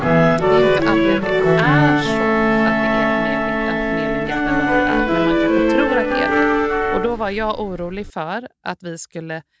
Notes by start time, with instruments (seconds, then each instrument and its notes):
0.00 double bass E3, viola B3, oboe G#4, clarinet E5
0.39 double bass F#3, viola F#4, oboe A4, clarinet D5
0.61 double bass G#3, oboe B4
0.78 double bass A3, viola E4, clarinet C#5, oboe C#5
1.02 double bass G3, oboe B4
1.20 double bass F#3, viola F#4, oboe A4, clarinet D5
1.43 double bass E3, clarinet E5
1.62 double bass D3, viola D4, clarinet F#5
2.03 double bass A3, viola C#4, clarinet E5
4.26 viola D4, double bass D4, clarinet F#5
4.45 double bass C#4
4.66 double bass B3, oboe B4
4.89 double bass A3
5.06 double bass G#3, viola E4, clarinet E5
5.29 clarinet D5
5.47 double bass A3, clarinet C5
5.67 oboe A4
5.87 double bass B3, viola D4, clarinet B4
6.07 double bass C4, oboe G4
6.28 double bass D4, clarinet A4
6.68 oboe F#4